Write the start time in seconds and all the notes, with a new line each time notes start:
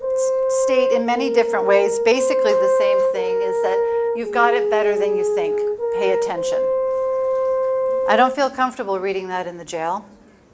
0.00 C5
1.06 A#4
2.11 C5
3.14 A#4
4.22 G#4
5.78 A#4
6.33 C5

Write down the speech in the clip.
state in many different ways basically the same thing is that you've got it better than you think. Pay attention. I don't feel comfortable reading that in the jail.